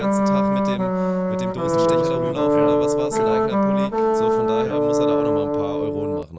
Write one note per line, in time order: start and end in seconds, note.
0.00 0.77 G3
0.77 1.55 F#3
1.55 2.33 E3
2.34 3.10 D3
3.10 3.49 A3
3.50 3.89 G3
3.90 4.67 A3
4.67 6.23 D3